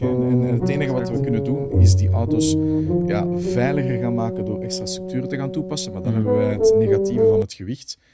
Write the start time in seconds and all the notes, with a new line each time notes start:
0.00 B2
0.60 F#3
1.13 C#3
1.72 F#2
2.27 D#3
2.88 F3
3.43 F#3
6.25 B3
6.58 A3
6.85 G3
7.16 A3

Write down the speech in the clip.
Hè. En, en, het enige wat we kunnen doen, is die auto's ja, veiliger gaan maken door extra structuren te gaan toepassen. Maar dan mm. hebben wij het negatieve van het gewicht.